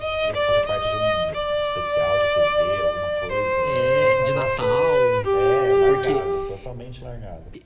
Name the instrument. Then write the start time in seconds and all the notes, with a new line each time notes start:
violin
0.00 D#5
0.34 D5
0.66 D#5
1.33 D5
3.29 C5
4.59 B4
5.23 G4